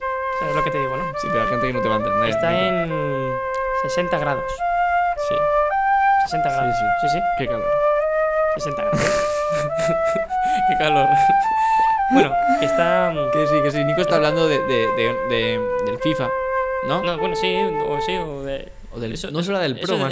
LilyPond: \new Staff \with { instrumentName = "flute" } { \time 4/4 \tempo 4 = 105 c''2 d''4 c''8 d''8 | e''4 c''2. | f''4 d''4 g''4 f''4~ | f''4 d''4 dis''4 d''4~ |
d''4 e''4 fis''4 g''4 | a''4 g''8 f''8 e''4 d''4 | e''8 d''8 c''2 b'4 | c''2 a'2 | }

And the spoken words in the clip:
¿Sabes lo que te digo, no? Sí, pero hay gente que no te va a entender. Está en 60 grados. Sí. 60 Sí, grados. sí. sí. sí. Qué calor. 60 grados. Qué calor. bueno, que está. Que sí, que sí. Nico está hablando de, de- de- de- del FIFA, ¿no? No, bueno, sí, o sí, o de. O del- no, eso era del Pro, Eso, más.